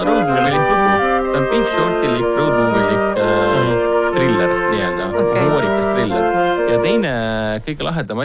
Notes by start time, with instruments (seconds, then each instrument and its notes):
0.00 bassoon D4, clarinet G#4, oboe B4, flute F5
0.27 bassoon C4, oboe C5
0.48 bassoon B3, clarinet G4, oboe D5, flute G5
0.76 bassoon G3
0.98 bassoon C4, flute F5
1.23 oboe C5, flute D#5
1.48 bassoon A#3
1.70 bassoon A3, clarinet F4
2.19 bassoon A#3, oboe A#4, flute D5
2.45 bassoon G#3
2.68 bassoon G3, clarinet G4, flute D#5
3.14 bassoon A3, clarinet F4, flute C5, oboe C5
3.64 bassoon A#3, flute D5
3.91 oboe A#4
4.10 bassoon F3, oboe A4, flute C5
5.10 bassoon A#3, oboe A#4, flute D5
5.36 bassoon A3
5.58 bassoon G3, clarinet G4, flute E5
6.08 bassoon A3, clarinet F4, oboe C5, flute F5
6.33 bassoon F3
6.55 bassoon A#3, flute D5
6.78 oboe A#4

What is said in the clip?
road movie'lik lugu. ta on Big Shortilik road movie'lik äh, mm -hmm triller nii-öelda okay., humoorikas triller. ja teine kõige lahedam